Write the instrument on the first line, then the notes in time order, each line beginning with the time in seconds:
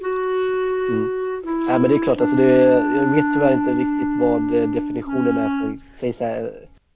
clarinet
0.00 F#4
1.42 E4
2.15 D4
5.03 C#4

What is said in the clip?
Mm. Nej men det är klart, alltså det, jag vet tyvärr inte riktigt vad eh, definitionen är för, säg så här,